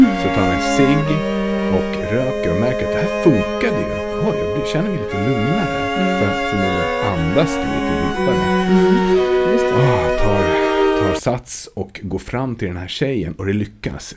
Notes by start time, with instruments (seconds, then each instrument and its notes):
0.00 cello A#3, viola C#4, violin C#5 F5
0.55 cello G#3
1.03 cello G3, viola A#4, violin D#5
2.03 cello G#3, viola G#4, violin C5
5.08 cello C#4, violin C#5 F5
6.62 cello B3
7.12 cello A#3, viola C#4, violin F#5
7.65 cello G#3
8.14 cello F#3, viola F#4, violin B4
8.66 violin A#4
9.14 cello B3, violin B4 D#5
10.16 cello D#4, viola G4, violin A#4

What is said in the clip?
Så tar han en cigg och röker och märker att det här funkade ju. Oj, jag blir, känner mig lite lugnare. För förmodligen andas då lite djupare. Det. Ah, tar, tar sats och går fram till den här tjejen och det lyckas.